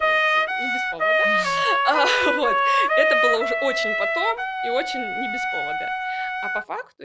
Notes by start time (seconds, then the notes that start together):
0.00 D#5
0.47 F#5
0.99 D#5
1.44 C#5
1.93 B4
2.42 C#5
2.88 D#5
3.39 E5
4.37 F#5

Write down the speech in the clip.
э, не без повода. А, вот. Это было уже очень потом и очень не без повода. А по факту